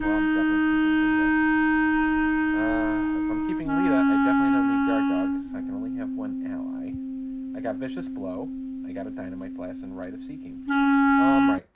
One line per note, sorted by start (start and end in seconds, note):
0.00 3.63 D#4
3.64 5.44 C#4
5.44 10.66 C4
10.66 11.57 C#4